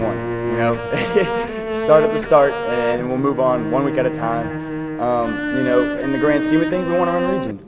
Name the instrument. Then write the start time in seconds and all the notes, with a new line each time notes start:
cello
0.00 A#2
0.75 A#3
1.48 A3
2.24 A#3
2.98 D#3
5.23 D4
6.00 D#4
6.72 C4